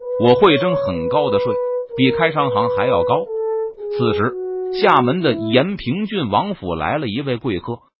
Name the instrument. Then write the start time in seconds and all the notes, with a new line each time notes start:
horn
0.00 B4
0.45 C#5
0.92 B4
1.89 A#4
2.33 B4
3.26 A4
3.77 G#4
4.23 F#4
5.18 E4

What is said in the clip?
我会征很高的税，比开商行还要高。此时，厦门的延平郡王府来了一位贵客，